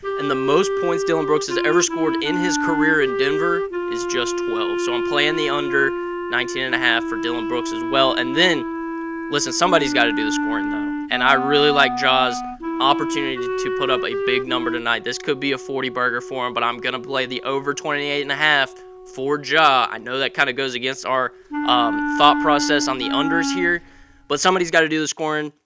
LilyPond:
\new Staff \with { instrumentName = "clarinet" } { \time 4/4 \tempo 4 = 81 g'2 f'8 e'8 d'4 | g'4 f'2.~ | f'4 e'2.~ | e'4 d'2 b4~ |
b4 e'4 fis'4 g'8 e'8 | fis'1~ | fis'1~ | fis'4 d'2 cis'4 | }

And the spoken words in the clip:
and the most points Dillon Brooks has ever scored in his career in Denver is just 12. So I'm playing the under 19 and a half for Dillon Brooks as well. And then, listen, somebody's got to do the scoring though, and I really like Ja's opportunity to put up a big number tonight. This could be a 40 burger for him, but I'm going to play the over 28 and a half for Ja. I know that kind of goes against our um, thought process on the unders here, but somebody's got to do the scoring.